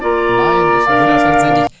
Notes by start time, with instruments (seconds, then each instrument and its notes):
0.00 bassoon A#3, clarinet F4, oboe D5, flute A#5
0.86 bassoon D4, clarinet A#4, flute F5